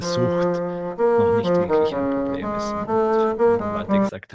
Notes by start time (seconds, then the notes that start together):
0.00 F3
0.97 A#3
1.42 F3
1.67 D#3
1.90 C#3
2.41 G#3
2.86 A3
3.38 A#3
3.58 G#3
3.87 G3